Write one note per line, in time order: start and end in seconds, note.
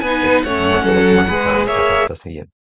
0.00 0.43 B3
0.00 0.46 D#4
0.00 0.44 B4
0.00 0.41 G#5
0.42 0.84 A3
0.42 1.27 C#4
0.42 0.83 C#5
0.42 1.65 F#5
0.83 1.25 F#3
0.83 1.24 A4
1.27 1.67 G#3
1.27 2.07 G#4
1.27 1.66 B4
1.66 2.07 A#3
1.66 2.07 C#5
1.66 2.07 E5